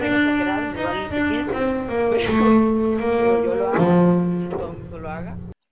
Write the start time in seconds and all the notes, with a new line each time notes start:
0.00 D4
0.75 D#4
1.11 D4
1.52 C4
1.89 A#3
2.27 A3
2.99 A#3
3.77 F3